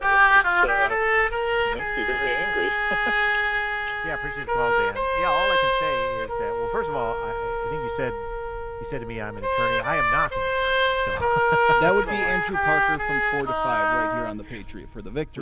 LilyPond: \new Staff \with { instrumentName = "oboe" } { \time 4/4 \tempo 4 = 134 g'4 f'8 g'8 a'4 ais'4 | gis'1~ | gis'2 ais'4 c''4~ | c''2 ais'2~ |
ais'1~ | ais'4 c''4 d''4 c''4~ | c''4 ais'2 gis'4 | g'4 gis'4 dis'2 | }